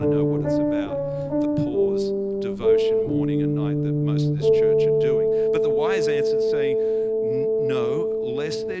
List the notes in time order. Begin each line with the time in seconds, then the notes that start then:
0.00 D3
0.43 D4
0.86 C#4
1.30 D4
1.72 G3
2.62 A3
3.06 D3
4.40 A3